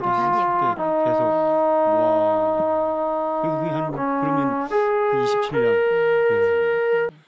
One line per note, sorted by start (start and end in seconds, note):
0.00 0.76 F4
0.76 3.92 D#4
3.96 4.70 C#4
4.70 5.49 G#4
5.53 7.09 A#4